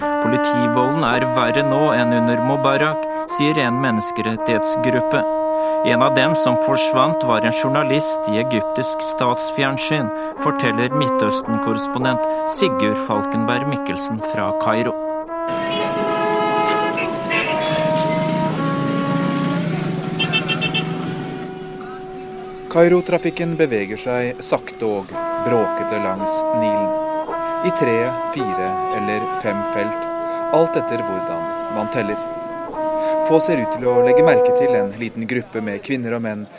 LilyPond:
\new Staff \with { instrumentName = "trombone" } { \time 4/4 \tempo 4 = 55 d'4 dis'2 f'4 | dis'1~ | dis'4. cis'8 c'8 cis'8 dis'8 c'8 | cis'4 dis'4 e'2 |
dis'4 cis'4 fis'2~ | fis'2. e'4 | dis'4 e'4 fis'4 e'4~ | e'2 dis'4 b4 | }